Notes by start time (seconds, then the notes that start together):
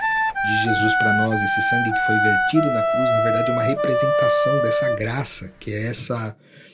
0.00 A5
0.34 G5
0.65 F#5
1.29 G5
1.90 F#5
2.53 E5
3.75 D5